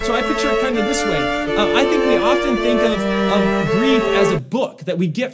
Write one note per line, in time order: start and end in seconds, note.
0.00 0.73 A3
0.00 1.44 A4
0.00 0.73 C#5
0.00 0.73 E5
0.73 1.84 D4
0.73 1.45 D5
0.73 1.47 F5
1.45 2.94 F4
1.45 2.18 A4
1.45 2.91 D5
1.84 2.21 C4
2.20 2.56 A#3
2.20 3.65 D5
2.56 2.92 A3
2.91 3.66 G3
2.91 3.66 A#4
2.91 4.37 E5
3.65 4.39 A3
3.65 4.00 A4
3.65 4.38 C#5
4.00 4.37 G4